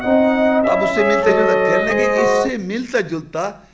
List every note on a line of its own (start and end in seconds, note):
0.00 0.63 C4
0.00 0.65 D#4
0.00 0.93 D#5
0.00 0.61 F#5
0.63 1.24 C#4
0.63 0.97 E4
0.63 1.24 E5
0.96 1.22 G#4
0.96 1.88 C#5
1.22 1.86 F#3
1.22 1.83 A4
1.22 2.47 D#5
1.87 2.48 G#3
1.87 2.16 G#4
1.87 2.49 C5
2.16 2.47 F#4